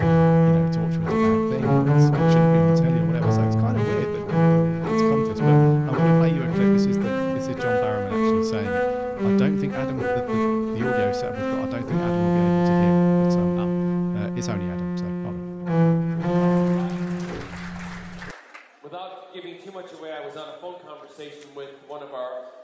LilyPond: \new Staff \with { instrumentName = "double bass" } { \time 4/4 \tempo 4 = 111 e2 a4 cis8 d8 | e2 a,4 gis4 | e4 a4 d4 e4 | g4 c'4 b4 a4 |
b4 g4 c'8 b8 a4 | b4 c'4 f2~ | f1~ | f4 e4 f2 | }